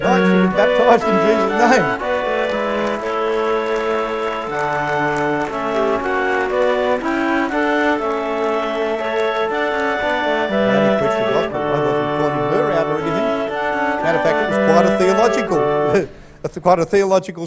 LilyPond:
<<
  \new Staff \with { instrumentName = "clarinet" } { \time 4/4 \tempo 4 = 120 cis''4 d''4 e''4 fis''4 | d''2 cis''2~ | cis''4 fis''2 e''4 | fis''4 d''4 g''4 fis''4 |
e''2. fis''4~ | fis''4 e''2 d''4~ | d''2 e''4 fis''4 | g''8 fis''8 e''2 d''4 | }
  \new Staff \with { instrumentName = "clarinet" } { \time 4/4 ais'4 b'4 a'2 | b'2 a'2~ | a'2.~ a'8 g'8 | fis'2 e'4 a'4~ |
a'2 cis''4 d''4~ | d''2 cis''4 a'4~ | a'1 | d''2 cis''4 a'4 | }
  \new Staff \with { instrumentName = "trombone" } { \time 4/4 fis'2 e'4 d'8 e'8 | fis'4 e'2.~ | e'4 d'2 cis'4~ | cis'4 b4 e'4 d'4 |
cis'2 a'2 | d'4 b'4 a'8 g'8 fis'4~ | fis'2 e'4 d'4~ | d'4 b'4 a'8 g'8 fis'4 | }
  \new Staff \with { instrumentName = "cello" } { \time 4/4 fis4 b4 cis'4 d'8 cis'8 | b8 a8 gis4 a2~ | a4 d2 a4 | ais4 b4 cis'4 d'4 |
a2. d'8 cis'8 | b8 a8 g4 a4 d4~ | d2 cis'4 d'8 cis'8 | b8 a8 g4 a4 d4 | }
>>